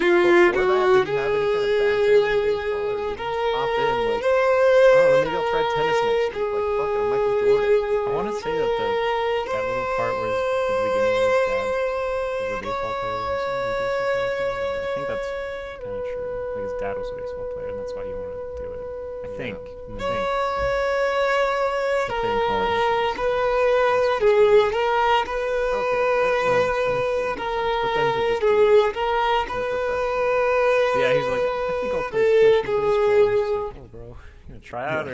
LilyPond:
\new Staff \with { instrumentName = "violin" } { \time 4/4 \tempo 4 = 57 f'8 fis'8 gis'2 ais'4 | c''4 ais'4 gis'2 | ais'4 c''2. | cis''2. b'4~ |
b'2. cis''4~ | cis''4 ais'4 b'4 gis'8 ais'8 | b'2 ais'4 gis'8 ais'8 | b'2~ b'8 a'8 gis'4 | }